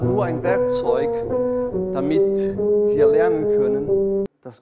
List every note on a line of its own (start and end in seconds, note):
0.00 0.43 B2
0.44 0.85 B3
0.85 1.27 A#3
1.29 1.71 B3
1.72 2.12 F#3
2.12 2.55 G3
2.56 2.96 G#3
2.96 3.39 A3
3.39 3.81 G#3
3.86 4.26 G3